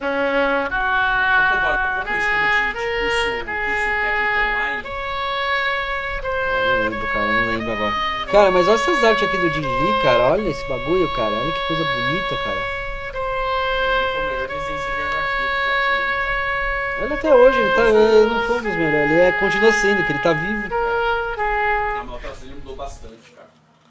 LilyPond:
\new Staff \with { instrumentName = "oboe" } { \time 4/4 \tempo 4 = 87 cis'4 fis'2 gis'4 | ais'4 gis'2 cis''4~ | cis''4 c''4 cis''4 dis''4 | cis''2 c''4 cis''4~ |
cis''2. c''4~ | c''4 cis''2.~ | cis''4 c''4 ais'4 gis'4~ | gis'2 ais'4 gis'4 | }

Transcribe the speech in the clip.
Ah, Qual que, é o, qual que é o esquema de, de curso, curso técnico online? Ah, não lembro, cara, não lembro agora. Cara, mas olha essas artes aqui do Jim Lee, cara. Olha esse bagulho, cara. Olha que coisa bonita, cara. Jim Lee foi o melhor desenhista de HQ que já teve, cara. Olha até hoje, ele tá. melhores. Não foi um dos melhores. Ele é, continua sendo, que ele tá vivo. É. A maltração dele mudou bastante, cara.